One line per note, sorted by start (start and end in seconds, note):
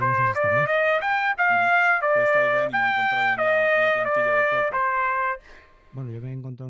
0.00 0.34 C5
0.34 0.66 D5
0.66 1.00 D#5
1.01 1.35 G5
1.37 2.01 F5
2.01 2.68 D5
2.72 3.37 G5
3.37 4.04 D#5
4.04 4.72 D5
4.72 5.39 C5